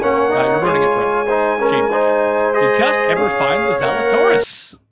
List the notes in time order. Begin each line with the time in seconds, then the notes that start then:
0.00 A#3 C#4 C#5 F#5
0.30 D#4
0.61 G#3 F4 G#5
1.26 D#4 C5
1.59 C#4 A#4
1.91 D#4 C5
2.53 G#4 D#5
3.15 C#4 C#5 F5
3.80 A#3 A#4 F#5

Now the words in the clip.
Uh, you're ruining it for everyone. Shame on you. Did Cust ever find the Zalatoris?